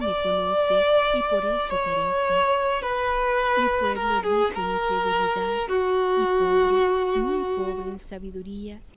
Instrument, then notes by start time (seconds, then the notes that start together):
violin
0.00 D5
1.69 C#5
2.82 B4
3.95 A#4
4.22 G#4
4.54 A#4
5.68 F#4